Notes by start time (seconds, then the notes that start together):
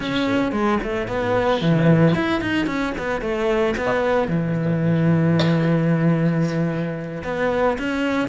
0.00 C#4
0.52 G#3
0.83 A3
1.07 B3
1.61 E3
2.14 E4
2.41 D#4
2.66 C#4
2.98 B3
3.21 A3
3.77 B3
4.28 E3
7.24 B3
7.78 C#4